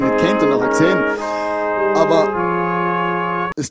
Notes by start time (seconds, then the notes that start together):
0.00 G#3 C4 D#4 G#4
0.60 C#4 A#4
1.16 D#4 G#4 C5
1.75 G3
2.33 F3 F4 C#5